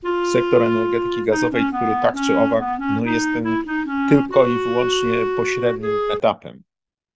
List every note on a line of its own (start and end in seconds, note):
0.02 1.29 F4
1.29 1.51 D#4
1.51 1.71 C#4
1.71 2.13 B3
2.13 2.56 C#4
2.57 2.78 B3
2.78 2.99 C#4
3.03 3.42 D#4
3.42 3.63 E4
3.64 3.85 D#4
3.85 4.28 C#4
4.28 5.78 F#4
5.79 6.20 G#4